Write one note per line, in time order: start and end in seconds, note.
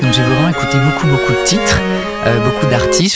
0.00 0.52 C4
0.00 0.50 D#4
0.00 0.51 D#5
0.00 0.50 G#5
0.50 1.02 C#4
0.50 1.00 G#4
0.50 2.51 C#5
0.50 1.01 F5
1.00 1.52 A#3
1.00 1.50 F#4
1.00 1.51 F#5
1.50 1.76 G#3
1.50 2.00 A#4
1.50 1.74 F5
1.74 2.01 F#3
1.74 2.99 D#5
2.01 3.01 G#3
2.01 2.77 G#4
2.53 3.01 C5
2.77 3.01 F#4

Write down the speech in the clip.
Donc j'ai vraiment écouté beaucoup beaucoup de titres, beaucoup d'artistes.